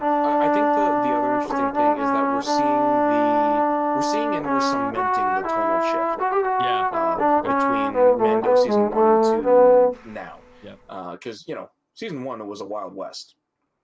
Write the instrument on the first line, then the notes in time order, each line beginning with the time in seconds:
trombone
0.00 D4
1.51 C#4
1.73 D4
1.96 C#4
2.45 D4
4.44 C#4
4.94 F#4
5.43 E4
6.19 F#4
6.31 G4
6.44 F#4
6.92 E4
7.19 D4
7.45 C#4
7.92 B3
8.17 A3
8.44 B3
8.66 G#3
8.93 A3
9.42 B3